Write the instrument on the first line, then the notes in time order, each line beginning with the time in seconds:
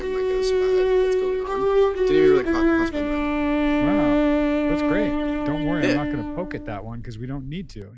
viola
0.00 F#4
1.46 G4
1.94 F#4
2.45 E4
2.91 D4